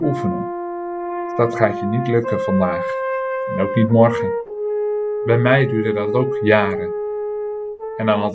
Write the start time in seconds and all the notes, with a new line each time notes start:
0.01 F4
2.22 C5
3.89 A#4
4.46 G#4
7.79 A4